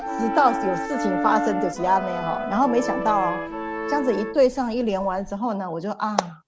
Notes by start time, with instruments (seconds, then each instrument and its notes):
0.00 bassoon C#4, clarinet E4, oboe A4, flute G5
0.88 bassoon D4, clarinet D4, flute F5
1.73 bassoon G#3, clarinet B3, oboe B4, flute E5
2.61 bassoon E3, clarinet E4, oboe A4, flute D5
3.06 oboe G#4
3.48 bassoon A3, oboe A4, flute C#5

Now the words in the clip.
知道有事情发生就是安内哈。然后没想到哦，这样子一对上一连完之后呢，我就啊，